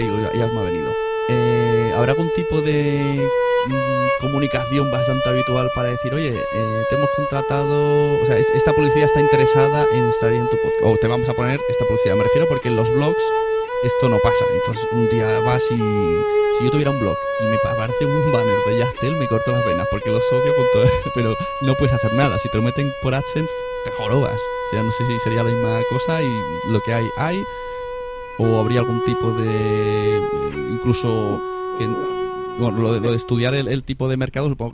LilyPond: \new Staff \with { instrumentName = "violin" } { \time 4/4 \tempo 4 = 57 a'2. b'8 cis''8 | d''2 cis''4 a'4~ | a'2. b'4 | a'4 b'4 a'4 gis'4 |
cis''4 b'4 cis''4 b'4 | cis''2 b'2~ | b'2. fis'4 | gis'4 fis'2. | }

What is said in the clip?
ya, me ha venido. Eh, ¿Habrá algún tipo de mm, comunicación bastante habitual para decir, oye, eh, te hemos contratado, o sea, es- esta publicidad está interesada en estar en tu podcast, o te vamos a poner esta publicidad? Me refiero porque en los blogs esto no pasa. Entonces, un día vas y. Si yo tuviera un blog y me aparece un banner de Yastel, me corto las venas porque los odio con todo. Pero no puedes hacer nada. Si te lo meten por AdSense, te jorobas. O sea, no sé si sería la misma cosa y lo que hay, hay. O habría algún tipo de. eh, incluso. que bueno, lo de, lo de estudiar el, el tipo de mercado, supongo